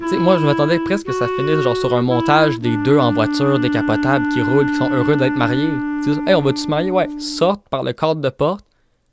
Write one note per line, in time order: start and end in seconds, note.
0.00 1.03 E4
1.04 2.06 F#4
2.06 2.58 E4
2.60 7.51 D4